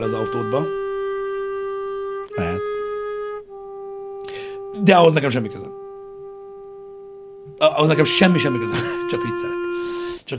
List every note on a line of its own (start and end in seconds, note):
0.02 2.28 G4
2.30 3.42 G#4
3.42 7.91 G4
7.91 10.17 F4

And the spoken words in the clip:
az autódba, Lehet. de ahhoz nekem semmi közöm. Ahhoz nekem semmi, semmi közöm. Csak viccelek. Csak